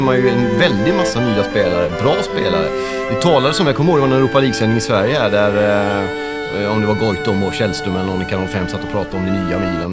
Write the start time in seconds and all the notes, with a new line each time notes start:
0.00 G3 G4 B4 G5
0.40 F4
0.76 A3 E4 C5
1.13 B3 D4 D5
1.51 A3 C5
1.88 B3 G4 D5 F5
2.26 G3 B4 E5
2.64 C4 C5
3.41 C#4 E4 A4
3.82 G5
4.93 D4 F#5
6.45 D3
8.35 D4
9.10 C#4 E4 E5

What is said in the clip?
man ju en väldig massa nya spelare, bra spelare. Det talades om, jag kommer ihåg det var en Europa League-sändning i Sverige här där eh, om det var Goitom och Källström eller någon i Kanal 5 satt och pratade om det nya Milan.